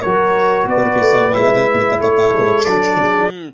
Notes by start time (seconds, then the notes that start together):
0.00 F#3 F#4 A#4 C#5
0.66 B3 B4 D5
0.99 A3
1.32 G#3 E4 E5
1.99 A3 A4 C#5
2.33 G#3
2.64 F#3 D4 D5
3.00 G#4